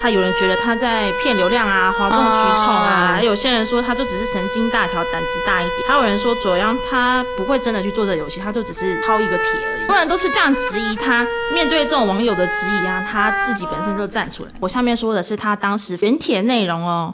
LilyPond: \new Staff \with { instrumentName = "oboe" } { \time 4/4 \tempo 4 = 137 ais'2 b'2 | ais'4 b'4 cis''4 b'4~ | b'1~ | b'1~ |
b'1 | a'2. cis''4 | b'8 gis'8 ais'2. | gis'2 g'4 dis'4 | }